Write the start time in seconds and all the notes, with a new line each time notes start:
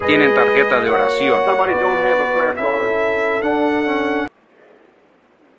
0.00 G#3 G#4 B4 D#5
0.85 A#3 F#4 C#5 F#5
1.67 B3 B4 D5
2.56 C#4 E4 A4 E5
3.42 D4 F#5
3.85 C#4